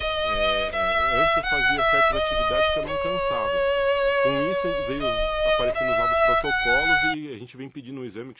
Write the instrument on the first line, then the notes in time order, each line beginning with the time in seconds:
violin
0.00 D#5
0.72 E5
1.43 F#5
1.77 E5
2.12 D#5
2.87 C#5
5.00 D#5
5.74 E5
6.43 F#5